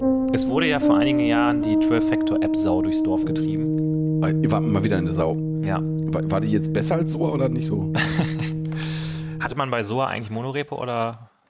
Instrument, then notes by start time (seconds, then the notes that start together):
tuba
0.00 C4
0.80 D4
1.61 D#4
3.22 D#3